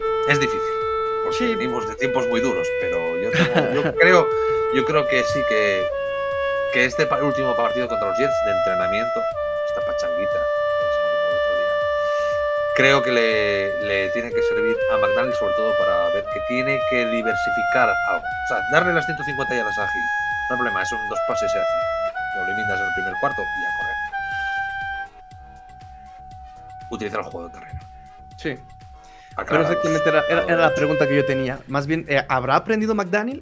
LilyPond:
\new Staff \with { instrumentName = "clarinet" } { \time 4/4 \tempo 4 = 61 a'2 b'2 | a'4 d''4 cis''4 d''4 | e''4. d''2~ d''8~ | d''2~ d''8 ais'8 c''8 d''8~ |
d''8 dis''4 f''4 fis''4 gis''8~ | gis''4. e''4 fis''4 gis''8~ | gis''8 g''4 fis''2~ fis''8~ | fis''2 d''4 c''4 | }